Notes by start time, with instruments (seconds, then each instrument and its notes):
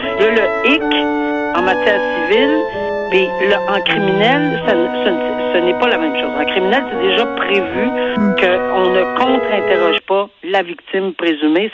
0.00 tuba C#4, trombone E4, horn A4, trumpet E5
0.79 tuba D4, trombone D4, trumpet F#5
1.55 tuba B3, horn B4, trumpet G#5
2.31 tuba A3, trombone E4, horn C5, trumpet A5
2.72 tuba G#3, horn D5
3.08 tuba F#3, horn C5
3.85 tuba E3, horn B4, trumpet G5
4.60 tuba B3, trombone D#4, trumpet F#5
6.91 tuba A#3, trombone C#4
6.97 horn C#5
7.71 tuba B3, trombone D#4, horn B4
8.10 trombone E4
8.47 trombone F#4, trumpet D#5
9.24 tuba A#3, trombone G#4, trumpet E5
9.61 tuba G#3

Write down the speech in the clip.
Il y a le hic en matière civile, puis le- en criminel, ça ce, ne- ce n'est pas la même chose. En criminel, c'est déjà prévu Mm. qu'on ne contre-interroge pas la victime présumée.